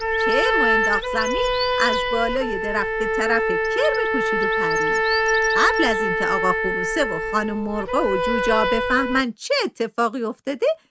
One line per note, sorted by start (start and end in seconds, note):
0.00 1.02 A4
1.02 2.39 B4
2.40 7.85 A4
7.86 9.21 B4